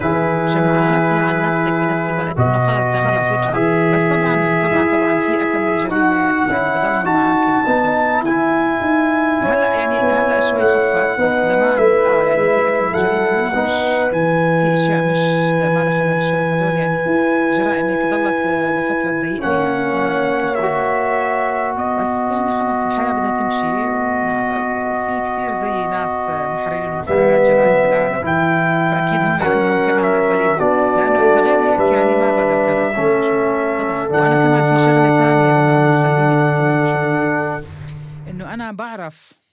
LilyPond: <<
  \new Staff \with { instrumentName = "trumpet" } { \time 4/4 \tempo 4 = 51 b'2 dis''4 e''4~ | e''4 fis''4 a''4 gis''4~ | gis''4 fis''4 e''4 fis''4 | gis''1~ |
gis''8 fis''4 e''4 dis''4.~ | dis''2. e''4 | g''4 fis''8 e''8 d''4 e''4~ | e''4 fis''2. | }
  \new Staff \with { instrumentName = "horn" } { \time 4/4 gis'2 b'2~ | b'1 | cis''4. b'4. a'8 b'8~ | b'1~ |
b'8 cis''2 b'4.~ | b'1~ | b'4 ais'4 fis'4 b'4 | a'1 | }
  \new Staff \with { instrumentName = "trombone" } { \time 4/4 e'2 fis'4 gis'4~ | gis'4 fis'8 e'8 fis'8 dis'8 e'4~ | e'4. dis'8 e'4. dis'8 | e'1~ |
e'8 cis'4 fis'2~ fis'8~ | fis'2. b4 | e'4 cis'4 d'2 | cis'4 d'2. | }
  \new Staff \with { instrumentName = "tuba" } { \time 4/4 e2 b,4 e4 | e'4 dis'8 cis'8 dis'8 b8 e'8 dis'8 | cis'8 b8 a8 b8 a8 gis8 fis8 b8 | e2~ e8 e'4.~ |
e'8 ais2 b4.~ | b2. g8 fis8 | e4 fis4 b8 a8 g4 | a4 d2. | }
>>